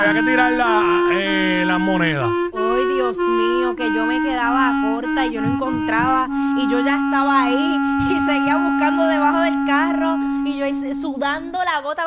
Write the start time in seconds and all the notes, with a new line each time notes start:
0.00 D#4
0.62 F4
1.22 D#4
2.18 F4
2.52 F#4
3.14 F4
3.75 D#4
4.39 C#4
5.00 D#4
5.32 C#4
5.61 D#4
6.23 C#4